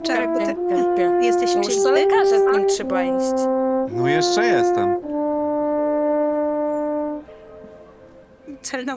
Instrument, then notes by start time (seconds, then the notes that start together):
horn
0.00 E4
0.55 F4
1.66 G4
2.80 C4
3.90 F4
5.03 D4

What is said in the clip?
Czarek, bo ty Karpie, karpie. jesteś Już do czysty? lekarza z nim trzeba iść. No jeszcze jestem. Celna